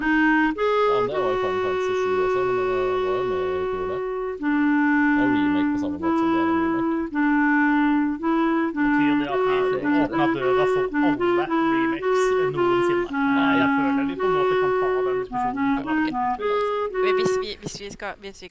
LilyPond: \new Staff \with { instrumentName = "clarinet" } { \time 4/4 \tempo 4 = 110 dis'4 gis'4 fis'2~ | fis'1 | d'2. e'4~ | e'4 d'2 e'4 |
d'4 fis'4 d'8 e'8 fis'4 | d'8 f'8 e'4 fis'4 f'4 | cis'2 fis'2 | b8 cis'8 dis'8 b8 gis'4 fis'4 | }